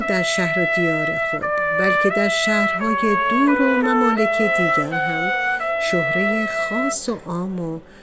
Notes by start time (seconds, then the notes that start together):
0.00 E5
1.41 D5
2.09 E5
2.80 C#5
3.47 B4
3.82 A4
4.16 E5
4.91 F#5
5.59 E5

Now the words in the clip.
در شهر و دیار خود بلکه در شهرهای دور و ممالک دیگر هم شهره خاص و عام و